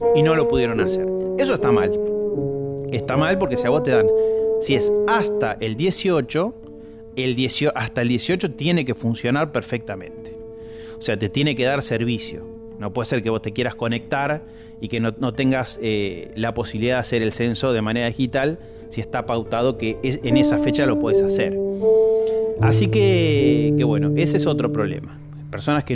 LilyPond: \new Staff \with { instrumentName = "tuba" } { \time 4/4 \tempo 4 = 77 ais4 fis4 gis4 cis4 | cis'8 b8 a4 gis4 a4~ | a1~ | a1~ |
a1~ | a1~ | a2 d'4 g4 | a4 a,4 d2 | }